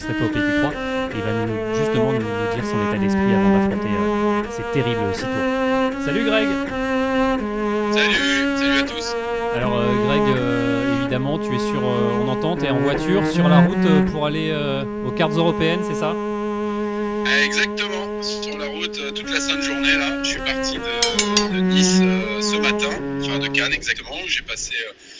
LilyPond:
\new Staff \with { instrumentName = "cello" } { \time 4/4 \tempo 4 = 81 dis'8 d'8 c'8 ais8 a4 ais8 gis8 | g4 gis4 ais4 c'4 | cis'4 c'4 gis4 cis'4 | ais4 gis4 cis'4 gis4~ |
gis4 cis8 dis8 f8 fis8 gis4~ | gis1~ | gis2 cis'4. c'8 | ais8 gis8 fis4 gis4 cis4 | }